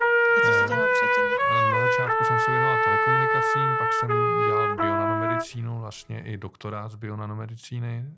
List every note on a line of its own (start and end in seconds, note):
0.00 0.68 A#4
0.70 1.38 B4
1.38 1.72 C#5
1.72 2.06 B4
2.08 4.08 A4
4.08 4.77 G#4
4.78 5.46 E4